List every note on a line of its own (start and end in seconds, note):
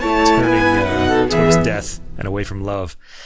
0.00 0.45 A3
0.00 0.85 E4
0.00 0.43 C#5
0.00 0.43 A5
0.43 0.88 B3
0.43 1.07 B4
0.43 0.85 G#5
0.85 1.31 B2
0.85 1.28 D#4
0.85 1.28 F#5
1.07 1.28 A4
1.28 1.74 E3
1.28 1.71 B3
1.28 1.71 G#4
1.28 1.74 E5